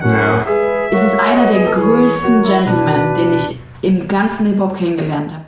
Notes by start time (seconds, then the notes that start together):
0.00 F#3 C#4 A#4 F#5
0.45 G#3 G#4 B4 E5
0.90 A#3 F#4 C#5
1.33 B3 D#5
1.55 G#4 B4
1.65 A4
1.74 E3 G#4 C#5
2.22 F#3 F#4 A#4
2.44 E4
2.64 B2 D4 F#4 B4